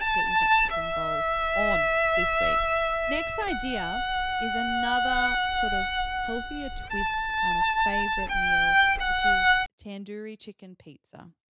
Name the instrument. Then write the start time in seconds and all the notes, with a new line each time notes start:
violin
0.00 A5
0.70 E5
3.46 F#5
6.89 A5
8.29 G5
9.00 F#5